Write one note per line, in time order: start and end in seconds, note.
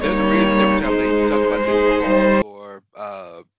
0.00 0.81 G3
0.00 0.82 A#3
0.00 1.65 D#4
0.00 0.81 C#5
0.81 2.02 G#3
0.81 1.66 G#3
0.81 2.42 C5
1.65 2.42 D#4
1.65 2.03 G#4
2.03 2.42 G3
2.03 2.42 C5